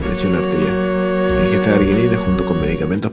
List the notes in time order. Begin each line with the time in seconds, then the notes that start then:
0.00 F#3 A#3 F#4 C#5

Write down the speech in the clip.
presión arterial. La ingesta de arginina junto con medicamentos